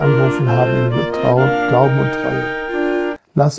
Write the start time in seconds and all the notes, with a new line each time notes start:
0.00 A#3 D4 F4 A#4
0.43 A3 C4 C5
0.90 A#3 D5
1.11 C4 D#5
1.35 A#2 D4 A#4 F5
1.79 D#4 G5
2.67 D4 F4